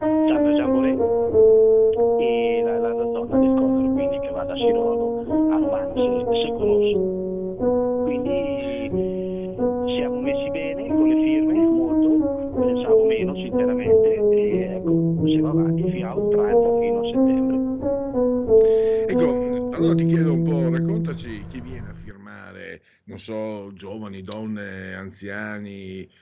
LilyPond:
\new Staff \with { instrumentName = "tuba" } { \time 4/4 \tempo 4 = 91 dis'8 d'8 c'8 ais8 a4 ais4~ | ais4 c'4 cis'4 ais4 | dis'8 cis'8 b8 ais8 gis8 fis4 b8~ | b8 cis'4 fis4 b4 cis'8~ |
cis'8 dis'4 e'8 dis'8 cis'8 b8 a8 | fis8 b8 a8 gis8 fis8 e8 dis8 e8 | fis8 gis8 ais4 c'4 cis'8 b8 | a4 b4 e2 | }